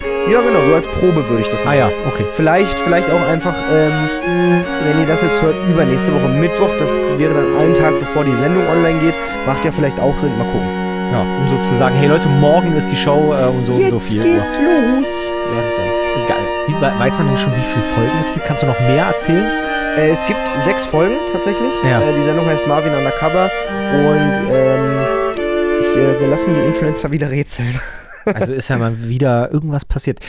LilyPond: <<
  \new Staff \with { instrumentName = "violin" } { \time 4/4 \tempo 4 = 71 cis''4 dis''2 f''4 | fis''4 gis''8 fis''8 f''8 dis''4.~ | dis''8 cis''4 f''2 fis''8~ | fis''1~ |
fis''8. gis''4 ais''2~ ais''16~ | ais''8. a''4 f''4 g''4 a''16~ | a''8. ais''2~ ais''16 f''4 | g''4 e''4 d''4 c''4 | }
  \new Staff \with { instrumentName = "violin" } { \time 4/4 gis'8 g'8 c''2 cis''8 c''8 | cis''2.~ cis''8 c''8~ | c''8 gis'4 cis''4. b'8 ais'8~ | ais'1~ |
ais'8. dis''4 d''2 dis''16~ | dis''4.~ dis''16 d''4 dis''4~ dis''16~ | dis''8. d''2.~ d''16~ | d''4 cis''4 a'2 | }
  \new Staff \with { instrumentName = "viola" } { \time 4/4 cis'4 gis'2. | cis'8 dis'8 f'8 cis'8 gis'8 ais'4 gis'8 | fis'8 f'4 gis'4 cis'4.~ | cis'1~ |
cis'8. dis'4 f'2 g'16~ | g'8. dis'4 ais'2 c''16~ | c''8. f'2~ f'16 ais'4~ | ais'4 a'8 g'8 f'4 e'4 | }
  \new Staff \with { instrumentName = "cello" } { \time 4/4 ais4 gis2 cis'4 | ais4 f8 ais8 gis8 fis4 gis8~ | gis8 cis4 cis'8 b8 ais8 gis8 fis8~ | fis1~ |
fis8. b4 ais2 g16~ | g8. c'4 ais4 dis'8 d'8 c'16~ | c'8. ais2.~ ais16 | g4 a4 d'4 a4 | }
>>